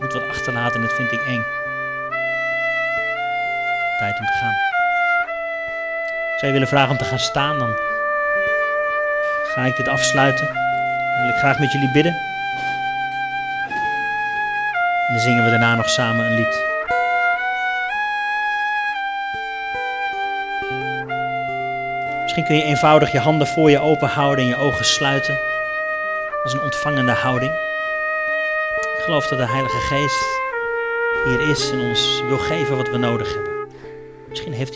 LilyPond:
\new Staff \with { instrumentName = "trumpet" } { \time 4/4 \tempo 4 = 57 d''2 e''4 f''4 | g''8 f''8 e''2 d''4~ | d''4 dis''4 f''4 g''4~ | g''4 gis''4 f''4 dis''4 |
f''8 fis''8 gis''4 g''2 | f''2. dis''4~ | dis''4 d''4 dis''2 | c''4 ais'4 gis'2 | }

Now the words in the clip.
moet wat achterlaten en dat vind ik eng. Tijd om te gaan. Zou je willen vragen om te gaan staan, dan ga ik dit afsluiten. Dan wil ik graag met jullie bidden. En dan zingen we daarna nog samen een lied. Misschien kun je eenvoudig je handen voor je open houden en je ogen sluiten. Als een ontvangende houding. Ik geloof dat de Heilige Geest hier is en ons wil geven wat we nodig hebben. Misschien heeft